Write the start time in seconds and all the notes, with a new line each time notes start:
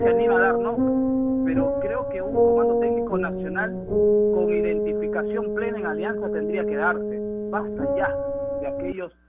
0.00 A#3
0.76 C4
1.55 C#4
2.33 A#3
3.10 F#3
3.90 G#3
7.79 C#4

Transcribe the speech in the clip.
se anima a dar nombres, pero creo que un comando técnico nacional con identificación plena en alianza tendría que darse. Basta ya de aquellos